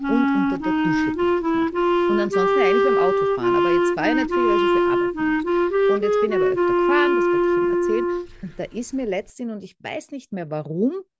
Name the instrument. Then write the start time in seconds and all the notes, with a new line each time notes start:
clarinet
0.00 C#4
0.59 D#4
1.15 F4
1.41 E4
1.72 F4
2.29 G4
3.39 F4
3.97 D#4
4.28 F4
5.13 D#4
5.43 F4
5.70 G4
6.00 G#4
6.28 F#4
6.54 F4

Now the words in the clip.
und unter der Dusche denke ich nach. Und ansonsten eigentlich beim Autofahren. Aber jetzt fahre ich nicht viel, weil ich so viel arbeiten muss. Und jetzt bin ich aber öfter gefahren, das wollte ich ihm erzählen. Und da ist mir letztens, und ich weiß nicht mehr warum,